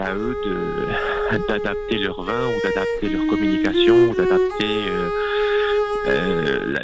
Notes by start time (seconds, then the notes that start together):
0.02 G#4
2.26 A#4
3.02 D#4
3.73 F4
4.12 F#4
4.50 G#4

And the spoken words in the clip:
à eux de d'adapter leur vin ou d'adapter leur communication ou d'adapter euh, euh, la,